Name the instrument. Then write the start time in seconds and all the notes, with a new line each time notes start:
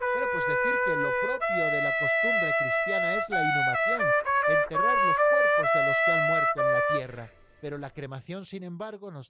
trumpet
0.00 B4
1.40 E5
3.31 F#5
3.74 E5
3.98 D5
4.25 C#5
4.43 D5
4.73 C#5
5.17 D5
5.63 E5
6.57 D5